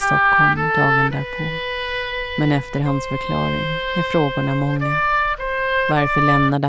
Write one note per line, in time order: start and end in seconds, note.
0.00 0.56 G4
0.56 1.10 A4
1.10 2.80 B4
2.84 4.80 C5
4.80 5.36 D5
5.38 5.95 C5
5.95 6.51 D5